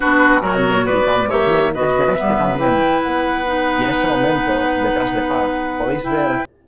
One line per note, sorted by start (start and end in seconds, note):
0.00 0.41 B3
0.00 0.40 D4
0.00 0.42 F#4
0.00 0.42 B4
0.40 0.84 F#3
0.40 1.26 F#4
0.40 0.85 A#4
0.40 0.87 C#5
0.84 1.27 B3
0.84 1.29 B4
0.84 1.30 D5
1.28 1.75 A#3
1.28 1.71 G4
1.28 1.72 C#5
1.28 1.73 E5
1.73 2.18 B3
1.73 2.16 F#4
1.73 6.45 B4
1.73 2.13 D#5
2.13 2.58 B3
2.13 2.56 E5
2.20 2.40 G3
2.40 2.56 F#3
2.56 3.00 E3
2.56 3.45 E4
2.56 3.01 G5
3.01 6.03 B3
3.01 6.04 F#5
3.46 6.02 D#4
6.02 6.45 E4
6.02 6.45 G5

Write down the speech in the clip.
a alguien gritando, vienen desde el este también. Y en ese momento, detrás de Fag, podéis ver